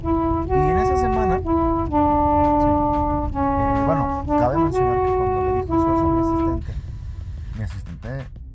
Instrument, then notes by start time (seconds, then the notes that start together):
saxophone
0.00 E4
0.46 F#4
1.42 E4
1.88 D4
3.29 C#4
4.24 D4
4.50 E4
4.70 F#4
5.65 E4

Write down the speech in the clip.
Y en esa semana, eh, bueno, cabe mencionar que cuando le dijo eso a mi asistente, mi asistente